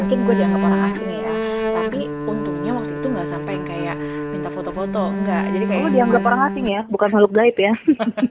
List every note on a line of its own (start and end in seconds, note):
0.00 0.95 G3
0.96 1.91 A3
1.92 4.74 D3
4.74 6.65 G3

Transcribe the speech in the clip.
mungkin gue dianggap orang asing ya tapi hmm. untungnya waktu itu nggak sampai yang kayak minta foto-foto enggak jadi kayak oh dianggap cuman... orang asing ya bukan makhluk gaib ya